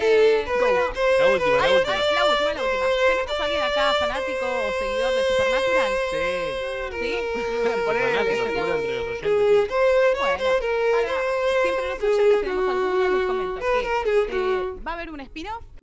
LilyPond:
\new Staff \with { instrumentName = "violin" } { \time 4/4 \tempo 4 = 130 a'4 b'4 c''4 b'8 c''8 | d''4. c''4. d''4~ | d''4 c''2.~ | c''2. ais'4~ |
ais'1 | gis'4 c''4 cis''8 c''8 ais'4 | c''2 gis'4 fis'4~ | fis'4. b'8 ais'8 gis'8 fis'4 | }